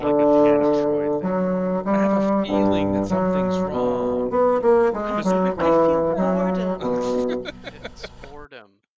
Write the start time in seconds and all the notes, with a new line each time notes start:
0.00 D3
1.21 F#3
1.84 G3
2.48 G2
3.08 F#3
3.70 B2
4.30 B3
4.61 A#3
4.93 G#3
5.23 F#3
5.57 E3
6.16 F#3
6.79 B2